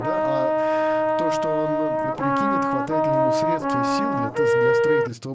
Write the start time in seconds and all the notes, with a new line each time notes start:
0.00 D#4
2.19 C#4
2.88 D#4
3.60 C#4
4.34 A#4